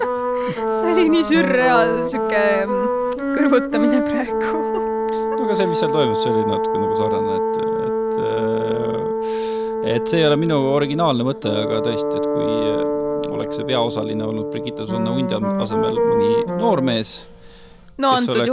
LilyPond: \new Staff \with { instrumentName = "bassoon" } { \time 4/4 \tempo 4 = 113 b4 a4 gis8 fis8 e4 | a4 b4 cis'4 d'4 | a1~ | a1~ |
a1~ | a4. d2~ d8~ | d1 | fis4 g8 a8 ais4 f4 | }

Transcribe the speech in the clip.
see oli nii sürreaal, sihuke mm, kõrvutamine praegu no aga see, mis seal toimus, see oli natuke nagu sarnane, et, et äh, et see ei ole minu originaalne mõte, aga tõesti, et kui oleks see peaosaline olnud Brigitte Susanne Undi asemel mõni noormees, no antud oleks...